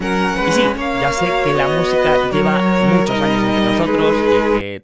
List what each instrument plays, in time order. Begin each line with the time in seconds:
0.00 cello F#3, viola C#4, violin A#4 F#5
0.36 cello G#3, violin B4
0.76 cello A#3, violin C#5 F5
1.17 viola F#4
1.53 cello B3, violin D#5
1.92 violin B4
2.31 cello F#3, violin A#4 C#5
3.06 cello G3, viola D#4, violin D#5
3.83 cello G#3, violin G#4 B4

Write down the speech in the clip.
Y sí, ya sé que la música lleva muchos años entre nosotros y que